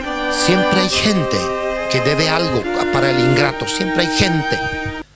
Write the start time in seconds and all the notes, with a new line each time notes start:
0.00 B3 D4 D5 G5
0.87 C4 G4 C5 D#5
1.75 G#4
2.61 D4 F4 A#4 F5
3.51 D#4 G5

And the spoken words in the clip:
Siempre hay gente que debe algo para el ingrato, siempre hay gente.